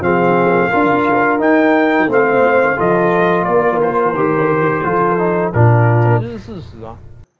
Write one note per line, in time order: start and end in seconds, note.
0.00 0.69 F3
0.00 0.70 C4
0.00 0.69 G#4
0.00 1.40 F5
0.69 1.39 D4
0.69 1.39 F4
0.69 2.07 A#4
1.39 2.08 D#4
1.39 2.07 D#4
1.39 2.10 G5
2.07 2.76 A3
2.07 2.76 C4
2.07 2.77 C5
2.07 2.79 F5
2.76 3.47 F3
2.76 4.14 F4
2.76 3.46 A4
2.76 3.44 D#5
3.44 4.14 A#3
3.44 4.85 A#4
3.44 3.78 D5
3.82 5.53 C5
4.14 4.83 D#3
4.14 4.84 G4
4.84 5.53 F3
4.84 5.18 F4
4.84 5.54 A4
5.18 5.53 D#4
5.53 6.23 A#2
5.53 6.23 D4
5.53 6.24 F4
5.53 6.22 A#4